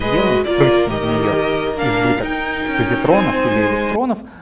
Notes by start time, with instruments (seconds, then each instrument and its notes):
0.00 cello G#3, viola G#4, violin B4 D#5
0.23 viola F#4
0.44 cello A#3, viola F4, violin A#4 D5
0.88 cello D#3, viola G4, violin D#5
1.73 cello A#3, viola D4, violin F5
2.20 cello D#4, viola D#4, violin G5
2.67 cello C#4
3.06 cello C4, violin C5 G#5
3.52 cello G#3